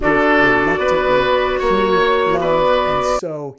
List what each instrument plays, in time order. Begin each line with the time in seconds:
0.00 bassoon D4, clarinet F#4, oboe A4, flute D5
0.78 bassoon B3, oboe B4
1.59 bassoon A#3, flute C#5, oboe C#5
2.39 bassoon B3, oboe B4, flute D5